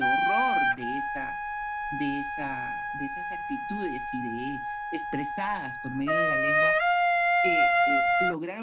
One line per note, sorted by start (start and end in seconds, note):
0.00 0.75 G5
0.75 6.07 G#5
6.07 6.79 D#5
6.79 8.31 F5